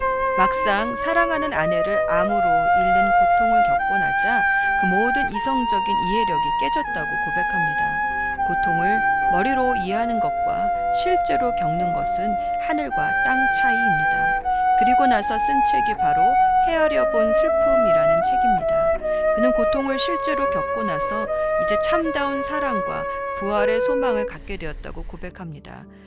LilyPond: \new Staff \with { instrumentName = "flute" } { \time 4/4 \tempo 4 = 79 c''4 cis''4 dis''4 f''4~ | f''4 g''2 ais''4~ | ais''4 gis''2 g''4~ | g''4 f''2.~ |
f''4 g''2 fis''4 | gis''4 fis''4 dis''4 e''4 | fis''8 e''8 dis''4 cis''2 | dis''4 cis''2 b'4 | }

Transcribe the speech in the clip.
막상 사랑하는 아내를 암으로 잃는 고통을 겪고 나자 그 모든 이성적인 이해력이 깨졌다고 고백합니다. 고통을 머리로 이해하는 것과 실제로 겪는 것은 하늘과 땅 차이입니다. 그리고 나서 쓴 책이 바로 헤아려 본 슬픔이라는 책입니다. 그는 고통을 실제로 겪고 나서 이제 참다운 사랑과 부활의 소망을 갖게 되었다고 고백합니다.